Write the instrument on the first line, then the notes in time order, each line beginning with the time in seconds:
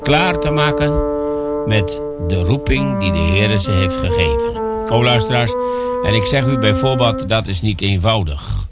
bassoon
0.00 D3
2.74 G3
3.63 C4
4.07 A#3
4.52 A3
5.45 B3
6.38 C4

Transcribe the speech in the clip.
klaar te maken met de roeping die de Heer ze heeft gegeven. O luisteraars, en ik zeg u bijvoorbeeld, dat is niet eenvoudig.